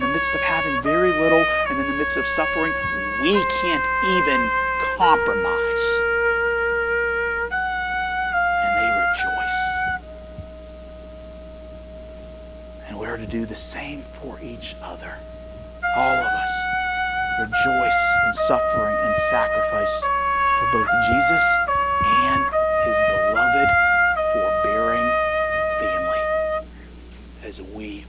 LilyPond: \new Staff \with { instrumentName = "trumpet" } { \time 4/4 \tempo 4 = 72 cis''4 dis''4 cis''2 | c''2 ais'2~ | ais'4 fis''4 f''4 fis''4 | dis''1~ |
dis''2. f''8 fis''8~ | fis''4 f''4 dis''2 | cis''4 f''4 cis''4 dis''4 | f''4 dis''2. | }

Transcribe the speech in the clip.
the midst of having very little and in the midst of suffering, we can't even compromise. And they rejoice. And we're to do the same for each other. All of us rejoice in suffering and sacrifice for both Jesus and his beloved, forbearing family as we